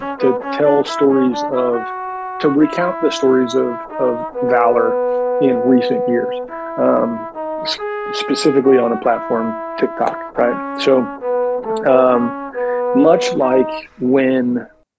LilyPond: \new Staff \with { instrumentName = "trombone" } { \time 4/4 \tempo 4 = 139 cis'8 b8 cis'8 d'8 e'8 cis'8 d'8 e'8 | fis'2 e'2~ | e'4 dis'4 b2~ | b2. e'4~ |
e'4 dis'4 gis'2 | fis'4 e'2. | cis'2 b4 a8 b8 | cis'4 b2 dis'4 | }